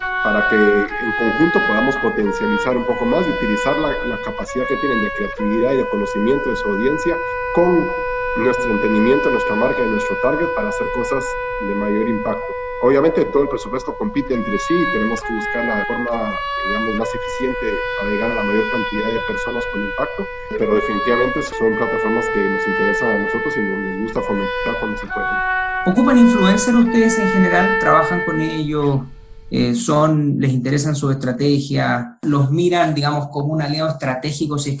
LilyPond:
\new Staff \with { instrumentName = "oboe" } { \time 4/4 \tempo 4 = 67 fis'4 gis'4. ais'8 b'4~ | b'4 cis''4 b'2~ | b'1~ | b'1 |
cis''4 gis'4 cis''4 b'4~ | b'2. cis''4 | a'2. b'4 | fis'4 b'4 a'2 | }